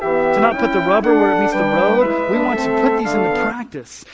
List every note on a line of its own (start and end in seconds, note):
0.00 0.51 E3
0.00 0.53 B3
0.00 0.50 G4
0.00 0.51 E5
0.51 1.01 C#4
0.51 1.02 E4
0.51 1.03 E4
0.51 1.01 G5
1.02 2.01 D4
1.02 1.53 D4
1.02 1.52 A4
1.02 1.51 F#5
1.51 2.03 G3
1.51 2.50 B4
1.51 2.01 G5
2.01 2.53 G#3
2.01 2.26 E4
2.01 3.02 E5
2.30 2.53 D4
2.50 3.02 A3
2.50 3.03 C4
2.50 3.51 A4
3.02 3.52 D3
3.02 3.28 A3
3.02 3.52 F5
3.28 3.52 B3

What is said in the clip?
to not put the rubber where it meets the road. We want to put these into practice.